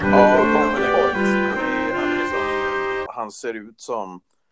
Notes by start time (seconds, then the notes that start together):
0.00 G3 D4 B4 G5
0.37 A3 C5
0.75 B3 G4 D5
1.13 G3 F4 B4
1.54 C4 D#4 C5
1.91 D4 F4
2.30 D#4 G4